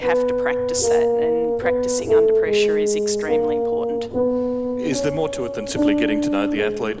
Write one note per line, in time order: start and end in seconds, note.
0.01 0.82 B3
0.82 1.62 A#3
1.62 2.03 B3
2.07 2.45 A3
2.45 3.27 G#3
3.28 4.10 A#3
4.13 4.91 B3
4.91 5.73 C#4
5.75 6.56 D4
6.56 6.97 G#3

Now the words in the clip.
have to practice that, and practicing under pressure is extremely important. Is there more to it than simply getting to know the athlete